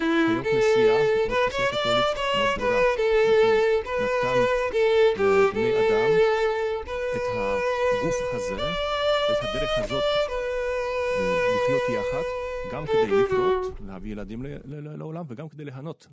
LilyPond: \new Staff \with { instrumentName = "violin" } { \time 4/4 \tempo 4 = 140 e'4 a'2 b'8 cis''8 | d''4 cis''4 b'4 a'4~ | a'4 b'2 a'4 | g'4 a'2. |
b'1 | d''2 dis''4 d''4 | b'1~ | b'2 a'8 g'8 fis'4 | }